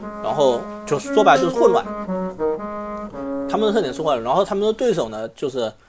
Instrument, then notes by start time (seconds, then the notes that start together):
bassoon
0.00 G#3
1.03 C#4
1.31 C4
1.54 A#3
1.84 G#3
2.06 F#3
2.37 D#3
2.57 G#3
3.12 C#3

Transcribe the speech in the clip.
然后就说白了就是混乱。他们的特点是坏然后他们的对手呢，就是